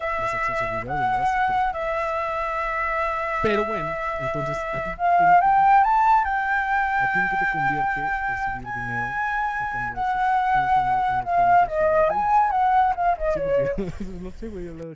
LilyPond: \new Staff \with { instrumentName = "flute" } { \time 4/4 \tempo 4 = 139 e''2 fis''2 | e''1~ | e''2.~ e''8 f''8~ | f''8 g''4 a''4 g''4.~ |
g''1 | gis''2. fis''4~ | fis''2 f''4 dis''4 | gis''4 fis''4 f''8 dis''8 cis''4 | }